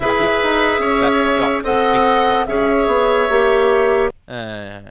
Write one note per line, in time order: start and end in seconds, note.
0.00 0.40 E4
0.00 1.64 G#4
0.00 0.80 B4
0.00 1.62 E5
0.42 0.79 D#4
0.79 1.61 C#4
0.79 1.63 C#5
1.63 2.46 C4
1.63 2.46 A4
1.63 2.46 D#5
1.63 2.45 F#5
2.45 2.87 C#4
2.45 3.29 G#4
2.45 4.10 C#5
2.45 4.10 E5
2.87 3.28 B3
3.29 4.10 A#3
3.29 4.10 G4